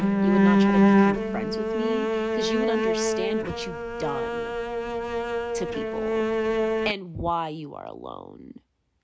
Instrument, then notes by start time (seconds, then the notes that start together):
cello
0.00 G3
1.14 A3
3.46 A#3
5.73 A3